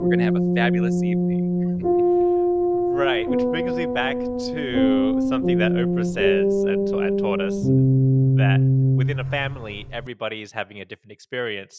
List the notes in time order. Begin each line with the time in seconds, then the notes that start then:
0.00 F3
1.84 F4
3.27 B3
4.73 C4
5.42 F3
6.18 G3
7.62 C3